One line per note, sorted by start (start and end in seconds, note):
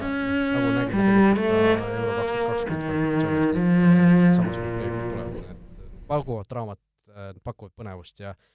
0.00 0.88 C#4
0.92 1.36 G3
1.36 1.78 A3
1.78 2.66 A#3
2.69 3.54 D#3
3.54 4.42 F3
4.44 5.33 A#2